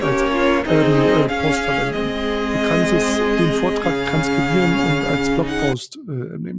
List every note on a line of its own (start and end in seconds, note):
0.00 0.64 A#3
0.00 0.64 C#4
0.00 0.32 G4
0.00 0.64 C#5
0.32 0.64 F4
0.64 1.29 C4
0.64 1.28 D#4
0.64 1.28 G#4
0.64 1.28 D#5
1.28 1.92 C#4
1.28 1.93 C#4
1.28 5.74 G#4
1.28 1.91 F5
1.91 3.83 G#3
1.91 3.82 C4
1.91 3.83 D#5
3.82 5.74 C#3
3.82 5.41 C#4
3.82 5.42 F5
5.43 5.74 D#4
5.43 5.74 F#5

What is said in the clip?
als ähm, äh, Post verwenden. Du kannst es den Vortrag transkribieren und als Blogpost äh, nehmen.